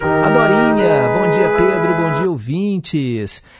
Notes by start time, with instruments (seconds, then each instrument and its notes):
0.00 tuba D#3, trombone D#4, horn G4, trumpet A#4
0.75 tuba G#3, horn G#4, trumpet B4
1.53 trombone E4